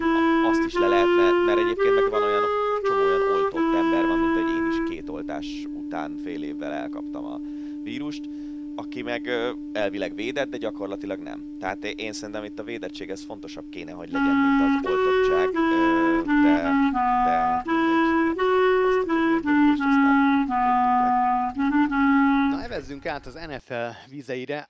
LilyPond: \new Staff \with { instrumentName = "clarinet" } { \time 4/4 \tempo 4 = 85 e'4 f'4. g'8 gis'4 | g'4 e'2 d'4~ | d'1~ | d'1~ |
d'1 | cis'4 fis'4 e'4 d'8 cis'8 | b4 e'4 fis'4 e'8 d'8 | cis'4 b4. cis'16 d'16 cis'4 | }